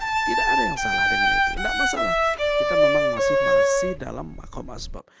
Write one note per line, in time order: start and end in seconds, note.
0.00 0.76 A5
0.76 1.56 G5
1.56 1.96 F#5
1.96 2.36 E5
2.38 3.16 D5
3.16 3.96 C#5